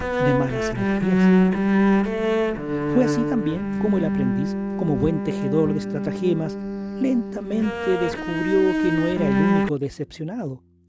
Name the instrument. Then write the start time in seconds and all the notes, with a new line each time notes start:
cello
0.00 B3
0.50 A3
0.76 G3
1.01 F#3
1.54 G3
2.04 A3
2.57 D3
3.55 G3
7.62 A#3
8.15 D#4
9.16 G3